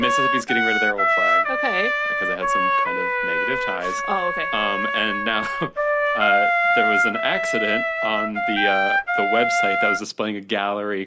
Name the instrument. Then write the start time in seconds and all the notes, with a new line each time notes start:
trumpet
0.00 C#5
0.47 F#5
0.97 E5
1.44 D5
2.40 C#5
2.85 B4
3.82 C#5
5.76 D5
6.20 F5
7.13 E5
8.35 F5
8.55 G5
9.06 F5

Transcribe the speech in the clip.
Mississippi's getting rid of their old flag Okay. because it had some kind of negative ties. Oh, okay. Um, and now uh, there was an accident on the uh, the website that was displaying a gallery,